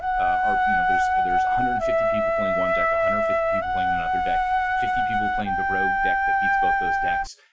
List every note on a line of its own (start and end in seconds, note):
0.00 1.79 F#5
1.79 3.61 E5
3.61 5.43 F#5
5.44 7.26 G5